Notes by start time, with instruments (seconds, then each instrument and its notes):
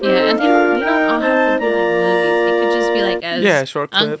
0.00 bassoon C4, horn D#4, clarinet G4 C5
0.19 clarinet A4
0.37 bassoon D4, horn F4, clarinet A#4 F5
0.79 horn D#4, bassoon D#4, clarinet G5
1.20 bassoon C4, clarinet C5 A5
1.58 bassoon A#3, horn F4, clarinet D5 A#5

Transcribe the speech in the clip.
yeah, and they don't they don't all have to be like movies. It could just be like as Yeah, short un- clip.